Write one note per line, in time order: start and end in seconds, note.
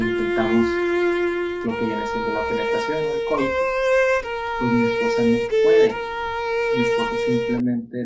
0.00 1.68 F4
1.69 3.37 A#4
3.37 4.22 C5
4.23 5.49 A#4
5.50 5.89 A4
5.89 7.58 A#4